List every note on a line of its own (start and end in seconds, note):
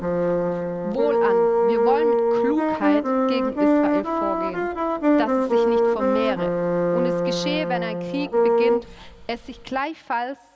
0.00 0.96 F3
0.96 2.54 A#3
2.55 2.79 D#4
2.80 3.03 D4
3.03 3.51 C4
3.55 4.04 D4
4.04 4.52 E4
4.52 4.75 F4
4.75 4.99 E4
5.01 5.25 D4
5.25 5.48 C4
5.48 5.97 A#3
5.98 6.35 C4
6.35 8.30 F3
8.31 8.80 A#3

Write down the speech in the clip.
Wohlan, wir wollen mit Klugheit gegen Israel vorgehen, dass es sich nicht vermehre. Und es geschehe, wenn ein Krieg beginnt, es sich gleichfalls